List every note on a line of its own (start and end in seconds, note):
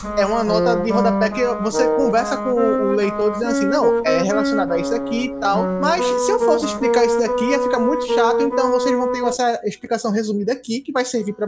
0.03 0.45 G#3
0.46 0.88 F3
0.88 1.29 G3
1.29 1.71 G#3
1.71 2.14 D#3
2.15 2.55 G#3
2.55 2.97 C4
3.01 3.42 G#3
3.42 3.80 C#4
3.80 4.01 A#3
4.04 4.26 C4
4.27 4.66 C#4
4.66 5.51 C#3
5.52 5.95 F#3
5.96 6.38 B3
6.38 6.60 A#3
6.60 6.80 G#3
6.80 7.22 A#3
7.25 8.07 B3
8.07 8.49 A#3
8.49 9.34 B3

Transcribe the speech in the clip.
É uma nota de rodapé que você conversa com o leitor dizendo assim, não, é relacionado a isso aqui e tal, mas se eu fosse explicar isso daqui, ia ficar muito chato, então vocês vão ter essa explicação resumida resumida aqui, que vai servir para